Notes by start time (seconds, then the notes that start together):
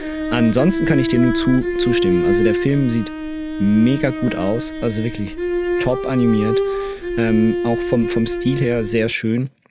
0.00 D#4
0.57 E4
1.62 F4
2.70 D#4
5.37 F4
5.90 G4
7.01 F4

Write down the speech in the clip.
Ansonsten kann ich dir nur zu, zustimmen. Also der Film sieht mega gut aus, also wirklich top animiert. Ähm, auch vom, vom Stil her sehr schön.